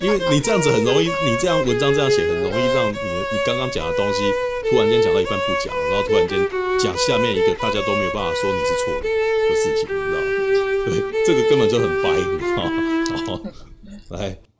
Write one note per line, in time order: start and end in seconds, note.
0.00 0.18 C#5
0.18 0.39 C5
0.43 0.84 A#4
0.84 1.05 G#4
1.05 1.45 C#5
1.45 1.66 C5
1.67 2.50 G#4
2.50 2.92 C5
2.93 3.77 C#5
3.79 4.62 B4
4.62 5.24 A4
5.24 5.66 C#5
5.69 6.07 B4
6.07 6.28 A4
6.29 6.50 G4
6.51 6.93 F#4
6.93 7.34 B4
7.34 7.55 A4
7.58 7.74 B4
7.74 8.16 C#5
8.17 9.01 B4
9.02 9.86 A4
9.87 11.12 G4
11.12 11.75 A4
11.76 12.39 G4
12.40 12.61 F4
12.61 13.45 E4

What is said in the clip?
因为你这样子很容易， 你这样文章这样写很容易让你的你刚刚讲的东西突然间讲到一半不讲，然后突然间讲下面一个大家都没有办法说你是错的。的事情，你知道吗？对，这个根本就很白，你知道吗？好，来，